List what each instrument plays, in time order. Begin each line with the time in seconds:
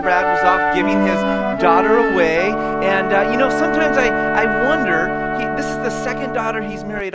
0.00 clarinet D4, bassoon D4, oboe A4, flute F#5
0.78 bassoon G3, oboe B4, flute E5
1.18 clarinet C#4
1.37 clarinet B3
1.53 bassoon A3, clarinet C#4, oboe A4
1.96 flute D5
2.34 bassoon D3, clarinet A3, oboe F#4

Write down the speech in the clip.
Brad was off giving his daughter away. And, uh, you know, sometimes I, I wonder, he, this is the second daughter he's married